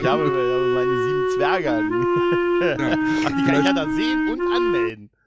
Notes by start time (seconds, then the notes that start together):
0.00 F#4
1.62 D#4
1.89 F4
2.73 D#4
3.27 C#4
3.80 D#4
4.35 F4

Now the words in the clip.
Ich habe, ich habe meine sieben Zwerge. Die, ja, Ach, die kann ich ja da sehen und anmelden.